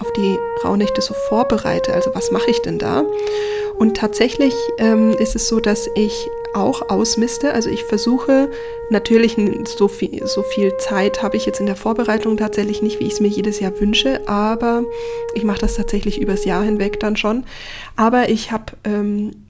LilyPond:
\new Staff \with { instrumentName = "horn" } { \time 4/4 \tempo 4 = 112 ais'4. c''8 cis''4 c''4 | ais'4 gis'2 g'8 gis'8 | ais'4 c''4 ais'2~ | ais'1~ |
ais'2. c''4~ | c''2 gis'2~ | gis'2. ais'4~ | ais'2 gis'2 | }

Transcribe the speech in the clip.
auf die Rauhnächte so vorbereite. Also was mache ich denn da? Und tatsächlich ähm, ist es so, dass ich auch ausmiste. Also ich versuche natürlich so viel, so viel Zeit habe ich jetzt in der Vorbereitung tatsächlich nicht, wie ich es mir jedes Jahr wünsche, aber ich mache das tatsächlich übers Jahr hinweg dann schon. Aber ich habe ähm,